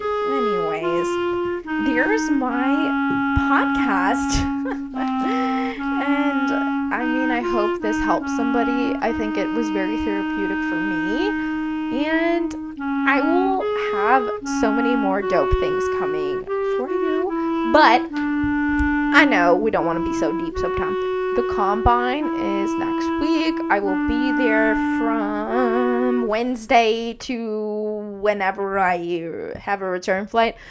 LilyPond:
\new Staff \with { instrumentName = "clarinet" } { \time 4/4 \tempo 4 = 73 gis'4 f'4 dis'4 cis'4~ | cis'2 c'4 cis'4~ | cis'8 dis'8 f'8 dis'8 cis'4 dis'4~ | dis'2.~ dis'8 cis'8~ |
cis'8 gis'4 cis'4 fis'4. | g'8 fis'8 e'4 d'2 | e'4 fis'2 e'4~ | e'4 d'2 fis'4 | }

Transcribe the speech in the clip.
anyways, there's my podcast. and I mean, I hope this helps somebody. I think it was very therapeutic for me. And I will have so many more dope things coming for you. But I know we don't want to be so deep sometimes. The combine is next week. I will be there from Wednesday to whenever I have a return flight.